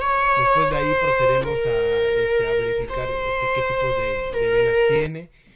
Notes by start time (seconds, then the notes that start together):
0.00 C#5
0.71 C5
1.43 A#4
2.88 C5
4.33 A#4